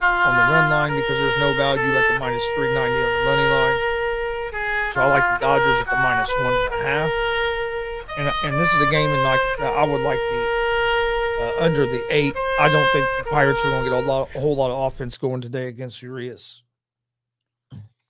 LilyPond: \new Staff \with { instrumentName = "oboe" } { \time 4/4 \tempo 4 = 136 f'2 ais'2 | a'4 ais'2.~ | ais'2~ ais'16 gis'4 f'8.~ | f'16 ais'4 fis'4 b'4 ais'8.~ |
ais'2~ ais'16 dis''4 d''8.~ | d''16 c''4. ais'2~ ais'16~ | ais'1 | c''2 ais'2 | }